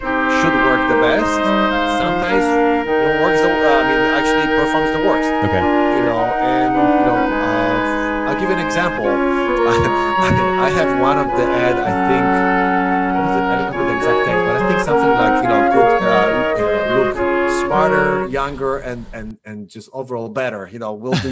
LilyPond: <<
  \new Staff \with { instrumentName = "flute" } { \time 4/4 \tempo 4 = 105 c''2 dis''4 f''4~ | f''4 g''2.~ | g''8. gis''2 fis''4~ fis''16~ | fis''8. gis''2.~ gis''16~ |
gis''8. ais''2 gis''4~ gis''16~ | gis''16 fis''2.~ fis''8. | gis''2 fis''4 f''4 | dis''2 cis''2 | }
  \new Staff \with { instrumentName = "oboe" } { \time 4/4 g'2 c''2 | ais'1~ | ais'2.~ ais'8. b'16~ | b'2~ b'8. c''4 cis''16~ |
cis''2.~ cis''8. b'16~ | b'8. a'2~ a'16 ais'4 | cis''4. c''8 ais'4 gis'8 cis''8~ | cis''4 c''4 gis'4 ais'4 | }
  \new Staff \with { instrumentName = "clarinet" } { \time 4/4 dis'1 | d'4 dis'2.~ | dis'4.~ dis'16 f'4 dis'4~ dis'16~ | dis'2.~ dis'8. f'16~ |
f'4.~ f'16 fis'2 f'16~ | f'8. cis'2.~ cis'16 | f'8 fis'8 gis'4 cis'8 dis'8 f'8 fis'16 gis'16 | ais'4 gis'8 fis'8 f'4 fis'4 | }
  \new Staff \with { instrumentName = "bassoon" } { \time 4/4 c'4. ais8 gis8 g8 gis8 f8 | ais4 dis2.~ | dis8. dis'4 d'4 dis'4 d'16~ | d'8 cis'16 gis2. cis'16~ |
cis'8 b16 ais8 gis8 fis4 cis'4 cis16~ | cis8. fis2.~ fis16 | cis8 dis8 f8 fis8 ais8 c'8 cis'8 ais8 | fis8 dis8 gis4 cis4 fis4 | }
>>